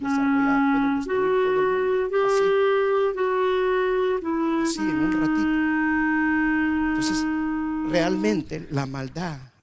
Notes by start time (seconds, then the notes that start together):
0.00 C#4
1.05 F#4
2.10 G4
3.14 F#4
4.21 E4
4.74 D#4